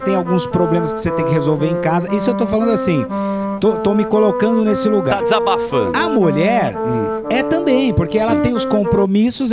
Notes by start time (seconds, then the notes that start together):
0.00 C4
0.24 B3
0.50 A3
1.05 E3
1.56 F3
2.06 G3
2.58 C4
3.08 G3
3.63 A3
4.11 B3
4.65 C4
5.18 A#3
5.69 B3
5.93 A3
6.20 G3
6.72 A3
7.22 D3
8.25 D4
8.54 C4
8.83 A#3